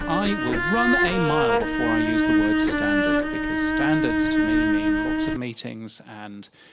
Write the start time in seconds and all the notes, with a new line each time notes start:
0.00 D4
0.26 D#4
0.55 F4
1.09 A#3
1.61 D#4
2.70 D4
3.22 D#4